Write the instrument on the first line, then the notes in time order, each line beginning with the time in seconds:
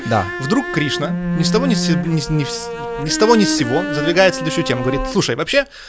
cello
0.00 F4
1.02 F3
2.06 A#3
3.07 D#4
3.61 D4
4.13 C4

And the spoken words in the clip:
Да. Вдруг Кришна ни с того ни с, ни ни ни с того ни с сего задвигает следующую тему. Говорит, слушай, вообще,